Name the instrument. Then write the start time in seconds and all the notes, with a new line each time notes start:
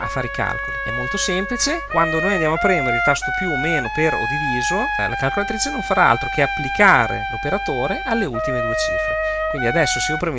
trumpet
0.00 C#5
1.89 D#5
2.54 F5
3.21 F#5
3.83 G#5
5.09 G5
8.33 D#5
9.57 F#5